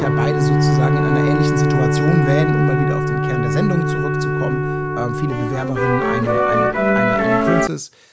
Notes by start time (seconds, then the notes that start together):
0.00 D3 D4 F#4 A4
5.30 D4
5.51 C4
5.75 B3 G4 B4
6.00 A3 C#5
6.25 B3 F#4 D5
6.50 A3
6.73 G3 B4 E5
7.18 A3 C#4 A4
7.46 G4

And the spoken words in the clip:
ja beide sozusagen in einer ähnlichen Situation wähnen, um mal wieder auf den Kern der Sendung zurückzukommen. Ähm, viele Bewerberinnen, eine, eine, eine, eine Princess.